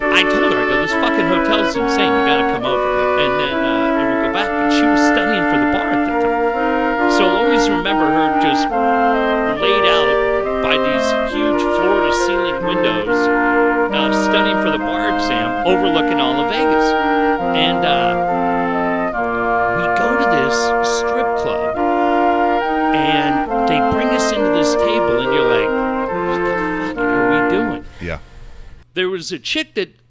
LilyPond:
<<
  \new Staff \with { instrumentName = "flute" } { \time 4/4 \tempo 4 = 69 d''4 e''4 fis''4 d''4 | e''4 f''2.~ | f''4 g''4 f''8 dis''8 d''4 | dis''4 d''4 c''4 ais'4 |
dis''4 f''2 g''4 | f''4. dis''8 d''2~ | d''8 dis''8 f''4 g''4 f''8 dis''8 | d''4 c''2 ais'4 | }
  \new Staff \with { instrumentName = "oboe" } { \time 4/4 a'4. b'8 cis''4 b'4~ | b'8 a'2~ a'8 ais'4~ | ais'2 c''4 d''4 | c''4~ c''16 ais'4~ ais'16 a'8 f'4 |
ais'4 c''4 ais'2~ | ais'4 a'4 f'2~ | f'4 ais'2 c''4~ | c''8 ais'4. a'4 f'4 | }
  \new Staff \with { instrumentName = "clarinet" } { \time 4/4 fis'4 e'4 cis'4 fis'4 | e'4 d'2~ d'8 dis'8 | f'8 d'8 dis'8 d'8 c'4 g'4~ | g'8 a8 f'4. dis'8 d'4 |
dis'2 d'4 dis'8 d'8 | c'8 ais8 c'4 ais2~ | ais4 f'4 dis'8 d'8 c'4 | d'8 f'8 g'8 c'8 f'8 dis'8 d'4 | }
  \new Staff \with { instrumentName = "bassoon" } { \time 4/4 d'4 cis'4 ais4 b4 | cis'4 d'2 ais8 c'8 | d'8 ais8 dis'4 a4 ais4 | c'4 d'8 dis'8 f'8 f8 ais4 |
g4 gis4 ais4 dis4 | f2 ais,4 ais4~ | ais4 d'4 dis'4 a4 | ais4 dis4 f4 ais,4 | }
>>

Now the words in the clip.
I told her, I go, this fucking hotel's insane. You got to come over. Yeah. And then, uh, and we'll go back. And she was studying for the bar at the time. So I'll always remember her just laid out by these huge floor to ceiling windows, uh, studying for the bar exam, overlooking all of Vegas. And uh, we go to this strip club, and they bring us into this table, and you're like, what the fuck are we doing? Yeah. There was a chick that